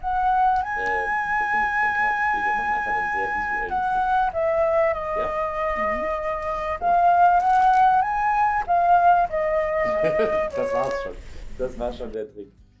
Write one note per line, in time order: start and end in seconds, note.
0.00 0.62 F#5
0.62 3.68 G#5
3.68 4.30 F#5
4.33 4.93 E5
4.93 6.79 D#5
6.80 7.40 F5
7.40 8.01 F#5
8.01 8.63 G#5
8.66 9.28 F5
9.29 10.50 D#5
10.50 11.12 C#5